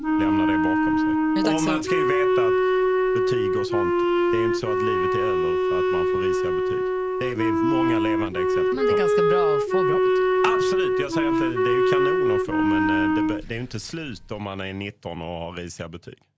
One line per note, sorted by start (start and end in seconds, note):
0.00 1.84 D#4
1.84 3.68 F#4
3.68 4.60 F4
4.61 7.35 F#4
7.35 8.27 E4
8.31 8.75 F#4
8.75 9.66 G#4
9.66 11.05 F#4
11.08 11.52 E4
11.52 12.44 F#4
12.46 13.38 D#4